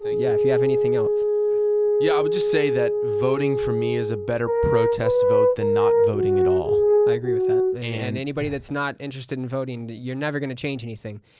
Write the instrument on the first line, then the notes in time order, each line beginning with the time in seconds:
horn
0.00 G#4
4.44 A#4
5.02 B4
5.58 A#4
6.13 F#4
6.64 G#4
7.23 F#4